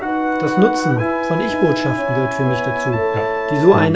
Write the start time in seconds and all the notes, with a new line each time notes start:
0.00 D#4 F#4 B4 F#5
0.98 E4 G#5
1.49 D#4
1.95 C#4 C#5
2.43 B3
2.91 A3 A5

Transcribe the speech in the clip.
das Nutzen von Ich-Botschaften gehört für mich dazu, ja. die so einen